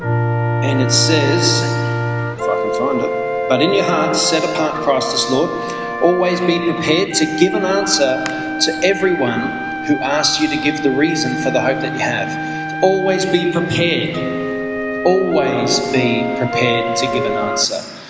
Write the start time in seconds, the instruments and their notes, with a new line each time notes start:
0.00 tuba A#2, trombone D4, horn F4, trumpet A#4
2.37 tuba A3, trombone F4, horn C5, trumpet F5
4.72 tuba A#3, horn A#4, trumpet D5
7.08 trombone D#4, tuba D#4, trumpet G5
10.61 tuba D#3
14.13 tuba C4, horn G#4, trumpet D#5
15.30 tuba C#4, trombone C#4, trumpet F5
15.92 tuba C4, trombone D#4
16.49 tuba A#3, trombone F4, horn C#5
17.09 tuba G#3